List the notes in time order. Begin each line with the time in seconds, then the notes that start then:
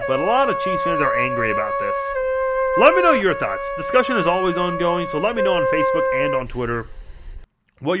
0.00 C#5
2.14 C5
3.25 C#5
5.36 C5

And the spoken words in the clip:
but a lot of Chiefs fans are angry about this. Let me know your thoughts. Discussion is always ongoing, so let me know on Facebook and on Twitter what